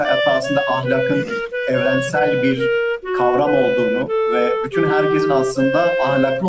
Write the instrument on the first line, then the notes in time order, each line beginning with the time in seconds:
clarinet
0.03 D5
0.42 C#5
0.84 B4
1.28 A#4
1.51 B4
1.73 C#5
2.13 B4
2.56 A#4
3.02 F#4
3.42 B4
4.06 A4
4.71 G4
5.55 C5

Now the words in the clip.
hayatta aslında ahlakın evrensel bir kavram olduğunu ve bütün herkesin aslında ahlaklı